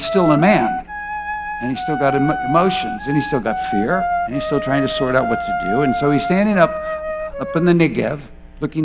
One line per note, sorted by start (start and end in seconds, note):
0.00 0.38 E5
0.38 0.81 F#5
0.87 1.72 G#5
1.72 2.97 F#5
2.97 3.40 G#5
3.43 3.86 F#5
3.87 4.30 F5
4.30 5.14 D#5
5.14 6.43 F5
6.47 7.31 D#5
7.31 7.74 C#5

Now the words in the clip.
still a man. And he's still got emotions. And he's still got fear. And he's still trying to sort out what to do. And so he's standing up up in the Negev looking